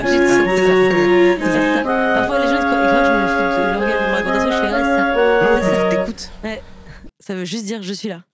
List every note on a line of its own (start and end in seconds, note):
0.00 0.44 C#4
0.00 0.49 F4
0.00 1.41 C#5
0.00 0.45 G#5
0.44 1.36 F#3
0.44 0.93 F#4
0.44 1.37 A#5
0.93 1.37 F4
1.37 1.81 G#3
1.37 1.82 D#4
1.37 1.84 C5
1.37 1.85 G#5
1.81 2.27 C4
1.81 5.14 G#4
1.81 2.29 D#5
1.81 2.30 F#5
2.29 3.78 C#4
2.29 3.78 C#5
2.29 3.78 F5
3.78 4.23 G#3
3.78 4.24 C5
3.78 4.47 G#5
4.24 4.69 C4
4.24 4.71 D#5
4.48 4.71 F#5
4.69 5.13 C#4
4.69 6.09 C#5
4.69 5.15 F5
5.13 5.59 A#3
5.13 5.37 F#4
5.13 5.60 F#5
5.40 5.60 G#4
5.60 6.07 F#3
5.60 6.06 A#4
5.60 6.06 D#5